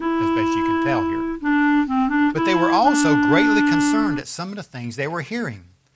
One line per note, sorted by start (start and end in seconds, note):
0.00 1.39 E4
1.40 1.86 D4
1.86 2.08 C4
2.08 2.32 D4
2.34 2.80 E4
2.81 4.21 D4